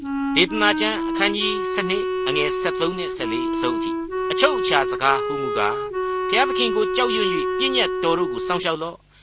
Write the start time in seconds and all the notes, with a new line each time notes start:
0.00 C#4
0.45 D#4
0.91 E4
1.37 F#4
3.18 E4
4.07 F#4
5.01 G#4
5.90 F#4